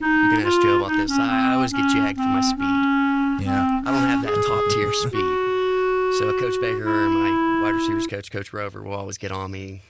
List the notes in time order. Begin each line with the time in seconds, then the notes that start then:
0.00 D#4
0.42 F4
0.85 D#4
1.06 C#4
1.26 C4
1.69 C#4
2.15 C4
2.56 C#4
3.42 C4
3.82 C#4
4.24 G#4
5.11 F#4
6.82 E4